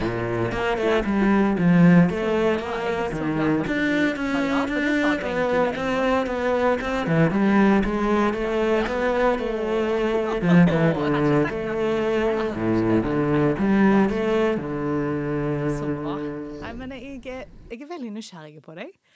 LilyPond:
\new Staff \with { instrumentName = "cello" } { \time 4/4 \tempo 4 = 115 ais,4 ais8 a8 g4 f4 | a4 ais4 dis4 d'4 | cis'4 d'4 b4 c'4 | b4 c'8 e8 g4 gis4 |
a4 b4 a2 | f8 e8 d4 a2 | a,4 d4 g4 a4 | d1 | }